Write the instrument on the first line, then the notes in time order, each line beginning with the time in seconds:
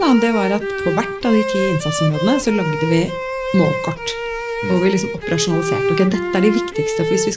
violin
0.00 A#4
0.60 G4
1.21 C5
1.80 D5
2.13 C5
2.44 A#4
3.06 C5
3.96 A#4
5.21 G#4
5.49 G4
6.11 F4
6.73 A4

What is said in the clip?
da, det var at på hvert av de ti innsatsområdene så lagde vi målkort. Mm. Hvor vi liksom operasjonaliserte. Ok, dette er de viktigste. For hvis vi